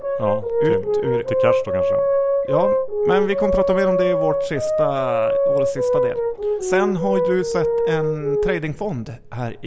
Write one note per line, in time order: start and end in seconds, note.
0.00 0.20 C#5
0.20 0.41 C5
0.42 0.83 A#4
0.83 1.03 G#4
1.03 1.23 A#4
1.25 1.64 C5
1.64 2.46 C#5
2.46 2.87 C5
2.88 3.28 G#4
3.28 4.51 C#5
4.53 4.94 D#5
4.95 5.75 C#5
5.75 6.13 B4
6.13 6.34 A#4
6.38 6.58 G#4
6.58 6.97 F#4
6.97 7.38 B4
7.38 8.20 A#4
8.20 8.61 G#4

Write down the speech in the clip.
Ja, till, Ut ur... till cash då kanske. Ja, men vi kommer prata mer om det i vårt sista, vår sista del. Sen har du sett en tradingfond här